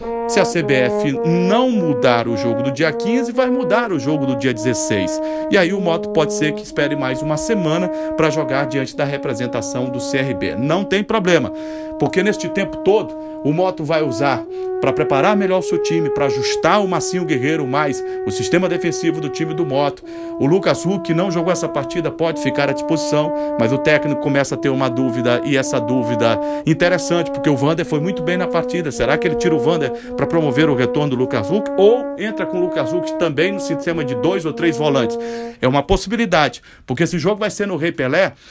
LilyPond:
\new Staff \with { instrumentName = "horn" } { \time 4/4 \tempo 4 = 54 ais8 gis8 ais8 b8 cis'8 ais8 b8 cis'8 | dis'4 gis4 dis'2 | cis'2 dis'2~ | dis'8 e'8 fis'4 gis'4 fis'4~ |
fis'2 e'2 | d'2 e'4 d'4 | cis'4 b4 ais4 b4 | cis'4 dis'4 cis'8 b8 ais4 | }